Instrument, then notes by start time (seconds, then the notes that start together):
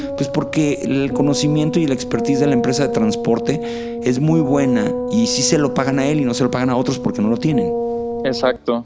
tuba
0.00 C#4
1.09 B3
2.14 A#3
4.28 B3
7.50 A#3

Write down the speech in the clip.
Pues porque el conocimiento y la expertise de la empresa de transporte es muy buena y sí se lo pagan a él y no se lo pagan a otros porque no lo tienen. Exacto.